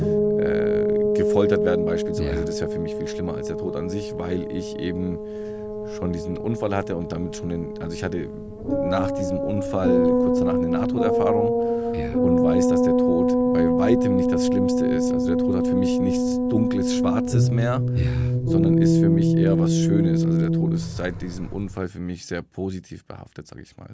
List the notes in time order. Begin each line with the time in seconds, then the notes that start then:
0.00 G#3
8.67 C#4
9.83 B3
10.97 A#3
12.13 B3
17.31 B2
18.46 E3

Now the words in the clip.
äh, gefoltert werden beispielsweise. Ja. Das wäre für mich viel schlimmer als der Tod an sich, weil ich eben schon diesen Unfall hatte und damit schon den, also ich hatte nach diesem Unfall kurz danach eine Nahtoderfahrung ja. und weiß, dass der Tod bei weitem nicht das Schlimmste ist. Also der Tod hat für mich nichts dunkles, schwarzes mehr, ja. sondern ist für mich eher was Schönes. Also der Tod ist seit diesem Unfall für mich sehr positiv behaftet, sage ich mal,